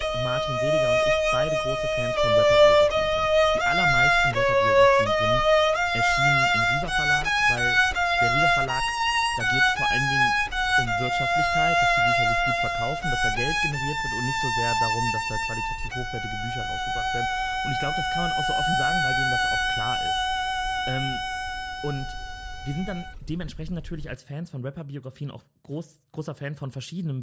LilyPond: \new Staff \with { instrumentName = "violin" } { \time 4/4 \tempo 4 = 83 dis''2. d''4 | dis''4 f''4 cis''4 dis''4 | f''4. fis''8 gis''8 fis''8 f''4 | ais''4 fis''8 gis''4 fis''8 f''4~ |
f''2 fis''8 gis''8 a''4~ | a''2 fis''2~ | fis''1~ | fis''1 | }